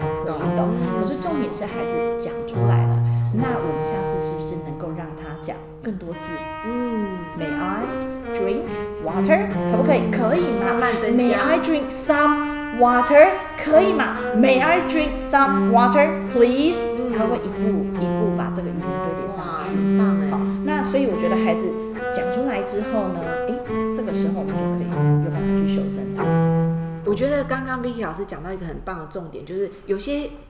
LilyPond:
\new Staff \with { instrumentName = "double bass" } { \time 4/4 \tempo 4 = 71 dis8 f8 fis8 gis8 ais4 ais,4 | dis2.~ dis16 dis'8.~ | dis'8. d'8 c'8 ais8 gis8 g8 f8.~ | f16 ais4 c'4 d'4 dis'8.~ |
dis'16 a8 b8 c'4 g4 c'8 ais16~ | ais16 gis8 g8 f4 fis4 g8.~ | g4 a4 b4 c'8 b8 | a8 g8 f8 d8 g4 e4 | }